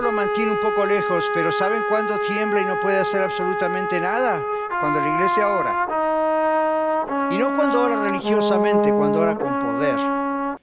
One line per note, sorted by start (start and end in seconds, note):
0.01 4.70 G#4
4.70 5.88 F4
5.89 7.06 D#4
7.07 8.22 C#4
8.22 9.40 G#3
9.41 10.57 C#4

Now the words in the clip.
lo mantiene un poco lejos, pero ¿saben cuándo tiembla y no puede hacer absolutamente nada? Cuando la iglesia ora. Y no cuando ora religiosamente, cuando ora con poder.